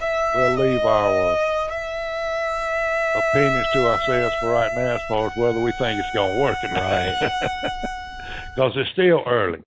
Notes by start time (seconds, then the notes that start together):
0.00 E5
0.56 D#5
1.70 E5
5.18 F#5